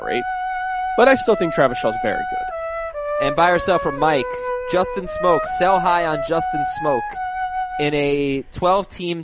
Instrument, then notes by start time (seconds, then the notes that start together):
flute
0.00 F#5
1.25 E5
1.67 F#5
2.50 E5
2.93 D5
3.35 C#5
3.97 B4
5.04 D#5
5.45 F#5
5.85 E5
5.96 D#5
6.08 E5
6.32 F#5
6.72 G#5
7.13 F#5